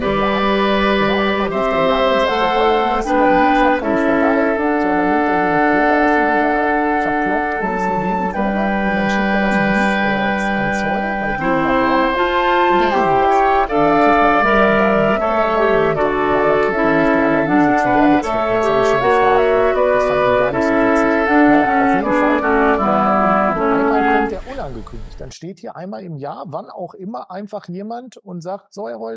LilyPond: <<
  \new Staff \with { instrumentName = "flute" } { \time 4/4 \tempo 4 = 79 d''2 e''4 fis''4 | g''4 e''4 fis''2~ | fis''2 a''4 g''4~ | g''1 |
a''4 g''4 f''4 e''4~ | e''4 d''4 e''4 fis''4 | e''4 fis''8 e''8 d''4 e''4 | fis''4 d''2 cis''8 fis''8 | }
  \new Staff \with { instrumentName = "oboe" } { \time 4/4 b'2 c''2 | b'4 a'2.~ | a'2. b'4~ | b'2. c''4~ |
c''4. cis''8 d''2 | cis''4 a'2~ a'8 b'8 | cis''2 b'4 a'4~ | a'4 gis'8 fis'8 e'4. gis'8 | }
  \new Staff \with { instrumentName = "clarinet" } { \time 4/4 g'2. a'4 | d'4 e'4 d'2~ | d'1~ | d'2. e'4 |
f'4 g'4 a'4 ais'4 | a'8 g'8 fis'4 e'4 d'4 | a'8 g'8 fis'2 e'4 | d'8 cis'8 d'8 cis'8 b4 cis'4 | }
  \new Staff \with { instrumentName = "bassoon" } { \time 4/4 g2 c'4 a4 | b4 cis'4 d'2~ | d'2 fis4 g4~ | g2. c'4 |
f'4 e'4 d'4 g4 | a4 d4 cis'4 d'4 | a4 ais4 b4 cis'4 | d'8 cis'8 b8 a8 g4 a4 | }
>>